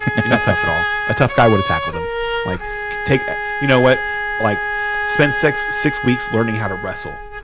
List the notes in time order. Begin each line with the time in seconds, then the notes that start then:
0.00 G#4
1.28 C#5
1.92 A#4
2.59 G#4